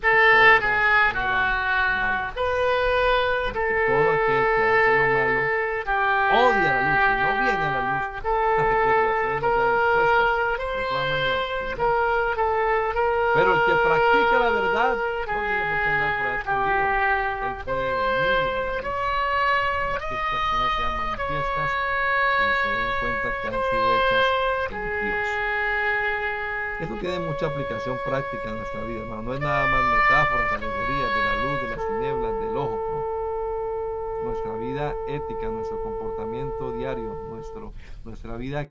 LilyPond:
\new Staff \with { instrumentName = "oboe" } { \time 4/4 \tempo 4 = 51 a'8 gis'8 fis'4 b'4 a'4~ | a'4 g'2 a'4 | ais'4 c''4 ais'8 a'8 ais'4~ | ais'4 gis'4 g'4 c''4 |
cis''4 dis''4 cis''2 | c''4 gis'2 cis''4~ | cis''4 d''4 cis''4 a'4~ | a'1 | }